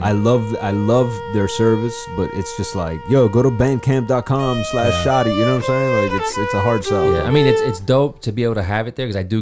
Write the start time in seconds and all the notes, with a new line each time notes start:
0.00 A#4
4.38 D#5
5.10 D5
5.61 C5
6.09 B4
6.19 A4
6.32 B4
6.84 G4
7.29 A4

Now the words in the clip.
I love I love their service, but it's just like, yo, go to bandcamp.com slash Yeah. shoddy. You know what I'm saying? Like it's it's a hard sell. Yeah, bro. I mean it's it's dope to be able to have it there because I do